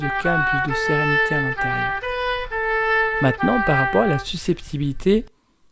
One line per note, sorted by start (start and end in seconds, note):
0.00 0.22 G4
0.23 0.68 F#4
0.69 1.56 A4
1.56 2.01 G4
2.01 2.46 B4
2.51 3.38 A4
3.38 4.27 G4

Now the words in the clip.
de calme, plus de sérénité à l'intérieur. Maintenant, par rapport à la susceptibilité,